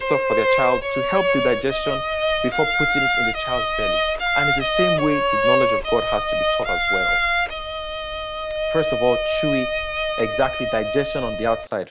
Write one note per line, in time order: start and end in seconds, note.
0.00 0.81 C5
0.81 1.64 C#5
1.69 2.51 D#5
2.51 3.33 F5
3.33 4.17 D#5
4.19 4.59 F5
4.59 4.98 D#5
4.98 5.81 C#5
5.84 6.64 D#5
6.64 7.48 F5
7.49 11.66 D#5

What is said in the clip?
stuff for their child to help the digestion before putting it in the child's belly. And it's the same way the knowledge of God has to be taught as well. First of all, chew it exactly, digestion on the outside,